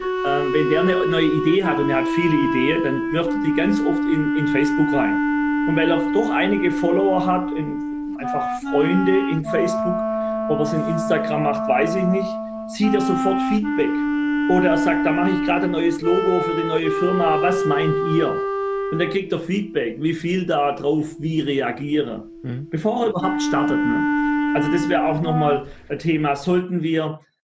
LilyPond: \new Staff \with { instrumentName = "clarinet" } { \time 4/4 \tempo 4 = 75 fis'2 e'2 | d'1~ | d'2~ d'16 b8 cis'4 a16~ | a1 |
c'4 d'2. | a'4 g'2. | e'1~ | e'4 d'2~ d'8 b8 | }